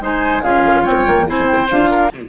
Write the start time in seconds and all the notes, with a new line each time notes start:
0.00 G#3 D#4 C5 G#5
0.42 C#4 F4 G#4 F5
0.82 C4 C#5 G5
1.07 A#3
1.25 C4 E4 C5 G#5
1.47 G5
1.70 D4 F4 F5
1.90 A#4